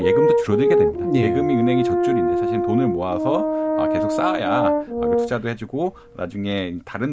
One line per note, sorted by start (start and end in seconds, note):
0.00 0.45 A#4
0.48 0.93 G#4
0.93 3.08 F4
3.08 4.41 D#4
4.41 4.86 D4
4.87 5.32 A#3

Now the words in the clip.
예금도 줄어들게 됩니다. 예. 금이 은행이 젖줄인데 사실 돈을 모아서 아, 계속 쌓아야 아, 그 투자도 해주고 나중에 다른